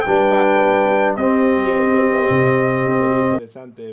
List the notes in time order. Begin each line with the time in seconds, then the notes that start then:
0.00 G3 D4 B4 G5
1.16 C4 G4 D#5
2.29 C3
2.86 C4